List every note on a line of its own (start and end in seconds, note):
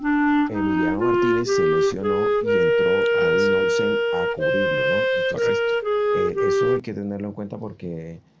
0.00 0.48 D4
0.50 0.96 D#4
0.96 1.44 F4
1.44 1.93 G4
2.00 2.43 G#4
2.43 4.37 A#4
4.38 5.34 C5
5.35 5.82 A#4
5.82 6.30 G#4
6.33 6.80 G4